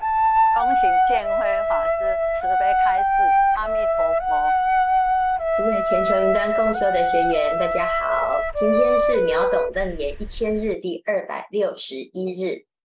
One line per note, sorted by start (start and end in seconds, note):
0.00 0.58 A5
0.58 1.18 F#5
1.21 2.41 E5
2.41 2.97 F#5
2.97 3.57 G5
3.62 4.19 E5
4.19 5.38 F#5
5.38 6.73 E5
6.73 7.32 F#5
7.32 8.52 E5
8.54 9.13 D5
9.13 9.73 B4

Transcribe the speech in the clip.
恭请建辉法师慈悲开示。阿弥陀佛。诸位全球云端共修的学员，大家好，今天是秒懂楞严一千日第二百六十一日